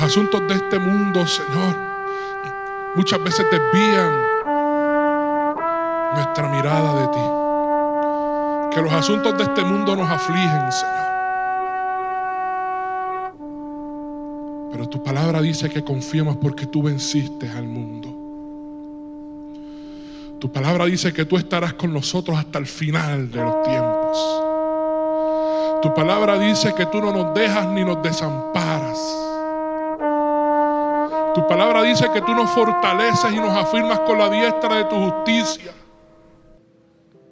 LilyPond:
\new Staff \with { instrumentName = "trombone" } { \time 4/4 \tempo 4 = 54 g'2. a'4 | d'4 e'4 d'2 | cis'4 fis'2. | d'1~ |
d'1~ | d'4 dis'2.~ | dis'2. d'4 | dis'4 f'4 dis'2 | }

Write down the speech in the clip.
asuntos de este mundo, Señor, muchas veces desvían nuestra mirada de ti. Que los asuntos de este mundo nos afligen, Señor. Pero tu palabra dice que confiemos porque tú venciste al mundo. Tu palabra dice que tú estarás con nosotros hasta el final de los tiempos. Tu palabra dice que tú no nos dejas ni nos desamparas. Tu palabra dice que tú nos fortaleces y nos afirmas con la diestra de tu justicia.